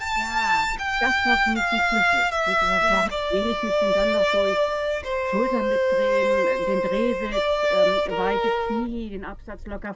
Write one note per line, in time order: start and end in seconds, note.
0.00 0.77 A5
0.78 1.55 G5
1.55 2.31 F5
2.31 3.08 E5
3.10 5.02 D5
5.03 7.31 C5
7.31 8.08 D5
8.08 8.85 A#4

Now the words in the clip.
Ja. Das war für mich so ein Schlüssel. Wo ich gesagt, ja. warum wähle ich mich denn dann noch durch Schulter mitdrehen, den Drehsitz, ähm, weiches Knie, den Absatz locker